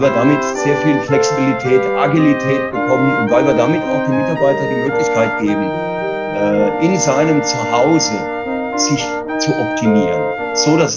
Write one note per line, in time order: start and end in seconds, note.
0.00 0.57 C4
0.00 0.54 E4
0.00 1.08 G4
0.00 0.54 C5
0.54 1.09 B3
0.54 1.07 D4
0.54 1.09 D5
1.07 1.63 A3
1.07 1.61 A4
1.07 1.63 C5
1.07 2.17 F5
1.64 2.14 G3
1.64 2.71 G4
1.64 2.16 B4
2.14 2.69 C4
2.14 2.71 C5
2.14 2.72 D#5
2.71 3.28 D4
2.71 3.26 F4
2.71 3.79 A#4
2.71 3.27 F5
3.27 3.83 D#4
3.27 4.89 D#4
3.27 4.08 G5
3.79 4.38 C4
3.79 4.34 C5
4.10 4.36 G#5
4.36 4.62 G3
4.36 9.82 A#4
4.36 4.88 A#5
4.62 4.89 G#3
4.88 5.45 A#3
4.88 5.44 D4
4.88 5.42 F5
5.46 5.72 D#3
5.46 6.55 D#4
5.46 6.52 G5
5.72 6.00 F3
6.00 6.27 G3
6.27 6.54 D#3
6.52 8.44 A#3
6.52 8.46 D4
6.52 9.25 F5
8.44 8.71 C4
8.44 8.71 D#4
8.71 8.98 D4
8.71 8.97 F4
8.97 9.25 A#3
8.97 9.25 D4
9.25 9.79 D#4
9.25 10.36 D#4
9.25 9.82 G5
9.83 10.37 A3
9.83 10.38 C5
9.83 10.89 F5
10.36 10.89 A#3
10.36 10.89 D4
10.36 10.89 A#4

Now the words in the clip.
wir damit sehr viel Flexibilität, Agilität bekommen und weil wir damit auch dem Mitarbeiter die Möglichkeit geben, äh, in seinem Zuhause sich zu optimieren, so dass